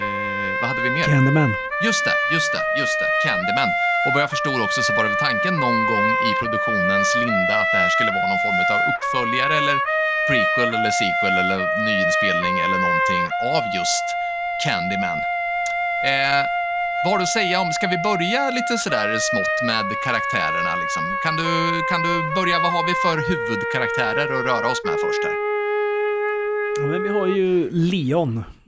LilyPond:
\new Staff \with { instrumentName = "trumpet" } { \time 4/4 \tempo 4 = 70 c''2 d''4 dis''4 | f''4 d''4. c''4 d''8~ | d''8 e''4 f''4 cis''4 dis''8~ | dis''8 f''4 dis''4 c''4 f''8~ |
f''1~ | f''2 dis''4 cis''4~ | cis''4 c''4 cis''8 c''8 ais'4~ | ais'4 gis'2. | }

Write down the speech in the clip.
vad hade vi mer? Candyman. Just det, just det, just det. Candyman. Och vad jag förstår också så var det väl tanken någon gång i produktionens linda att det här skulle vara någon form av uppföljare eller prequel eller sequel eller nyinspelning eller någonting av just Candyman. Eh, vad har du att säga om, ska vi börja lite sådär smått med karaktärerna liksom? Kan du, kan du börja, vad har vi för huvudkaraktärer att röra oss med först här? Ja, men vi har ju Leon,